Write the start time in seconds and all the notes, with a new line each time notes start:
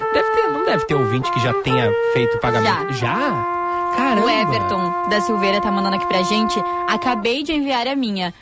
0.00 A4
0.90 G4
1.22 F4
1.48 G4
1.69 A4
1.80 A#4
2.43 A4
2.76 G4
3.01 F4